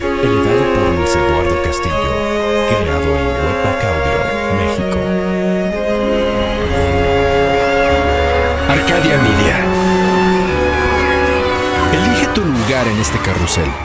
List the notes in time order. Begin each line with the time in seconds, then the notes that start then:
0.00 C#4 F4 G#4 C#5
0.47 C4
0.94 A#3 A#4
1.43 C#5
1.89 G#3 G#4 D#5
2.40 C5
2.84 C#4 C#5 F5
3.37 C4
3.79 A#3 A#4
4.30 G#3
4.77 F#3 D#5
5.69 G#3 G#4 C5
6.66 C#3 C#5 F5
7.60 C#4
8.10 B3
8.56 A#3 C#4 F#5
9.05 G#3
9.52 F#3 F#4 A5
10.47 B3 B4 G#5
10.95 C#4
11.43 D4 F#5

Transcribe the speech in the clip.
Elevado por Luis Eduardo Castillo. Creado en Wetback Audio, México. Arcadia Media. Elige tu lugar en este carrusel.